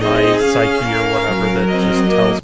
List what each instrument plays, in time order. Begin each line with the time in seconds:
0.00 cello C4, viola D#4, violin G#4 D#5
0.39 cello C#4, viola C#4, violin F5
0.83 cello A#3, violin A#4
1.28 cello F#3
1.67 viola C4, violin D#5
2.07 viola A#3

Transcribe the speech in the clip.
my psyche or whatever that just tells